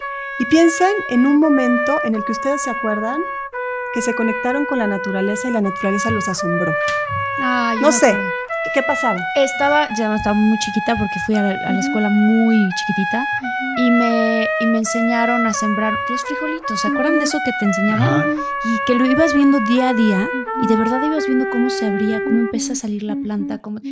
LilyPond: \new Staff \with { instrumentName = "trumpet" } { \time 4/4 \tempo 4 = 85 cis''2 d''4 cis''4~ | cis''4 b'2. | cis''4 d''4 cis''4 b'4 | e''4 fis''4 gis''2 |
fis''2 gis''4 fis''8 e''8 | dis''4 e''4 cis''4 b'8 cis''8 | d''8 fis''8 e''8 d''8 cis''4 d''8 cis''8 | b'4 a'4 g'2 | }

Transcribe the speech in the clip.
y piensen en un momento en el que ustedes se acuerdan que se conectaron con la naturaleza y la naturaleza los asombró. Ah, yo No me sé, acuerdo. ¿qué, pasaba? Estaba, ya estaba muy chiquita porque fui a la, a la escuela muy chiquitita y, me, y me enseñaron a sembrar los frijolitos. ¿Se acuerdan de eso que te enseñaban? Y que lo ibas viendo día a día y de verdad ibas viendo cómo se abría, cómo empieza a salir la planta. Cómo...